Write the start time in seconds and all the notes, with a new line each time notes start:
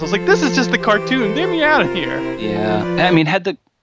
0.00 F3 F4 A4 C5
0.78 E3 G4
1.18 A4
1.58 C3 F4 A#4
2.00 E4
2.39 F3 F4 A4
2.79 B4 D5